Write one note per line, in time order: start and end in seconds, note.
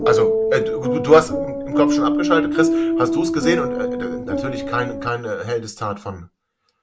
0.00 0.82 A3
0.82 1.25 B3
1.29 1.70 C#4
1.70 2.53 D4
2.53 3.39 E4
3.40 4.26 B3
4.29 5.09 C#4